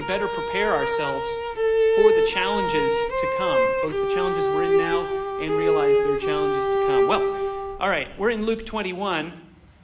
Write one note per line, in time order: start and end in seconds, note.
0.00 1.55 A#4
1.55 2.32 A4
2.32 3.10 A#4
3.10 3.87 C5
3.91 5.46 G4
5.46 6.21 G#4
6.21 7.77 G4